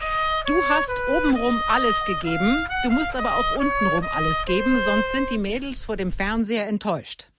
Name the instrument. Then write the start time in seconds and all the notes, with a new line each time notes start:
oboe
0.00 D#5
0.44 C#5
0.87 B4
1.35 D#5
2.24 F5
2.69 F#5
2.89 F5
3.17 D#5
3.58 C#5
4.01 D#5
4.47 C5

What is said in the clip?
Du hast obenrum alles gegeben, du musst aber auch untenrum alles geben, sonst sind die Mädels vor dem Fernseher enttäuscht.